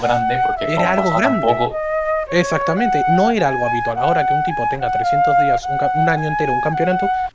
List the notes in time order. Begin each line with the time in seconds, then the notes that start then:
0.00 F#5
0.56 E5
1.70 D#5
2.27 C#5
2.76 F#5
3.36 G#5
3.93 F#5
4.48 G#5
4.78 F#5
5.03 F5
5.62 F#5
6.16 G#5
6.72 F#5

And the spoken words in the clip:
grande porque Era como algo grande. tampoco, exactamente, no era algo habitual. Ahora que un tipo tenga 300 días, un, año entero, un campeonato,